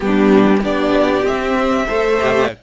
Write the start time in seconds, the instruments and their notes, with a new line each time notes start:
0.00 cello G3, viola B3, violin D4 G4
0.61 cello B3, viola D4, violin G4 D5
1.22 cello C4, viola C4, violin E5
1.86 cello A3, viola A4, violin C5
2.19 viola G4